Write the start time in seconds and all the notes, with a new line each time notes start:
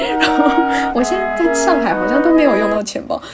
0.00 D#4 A#4 F#5
0.47 C#4
0.92 G#3 B3 G#4 E5
1.41 A#3 C#4
1.86 B3 D#4 F#4 D#5
2.34 E4 G#4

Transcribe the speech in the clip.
然后我现在在上海好像都没有用到钱包。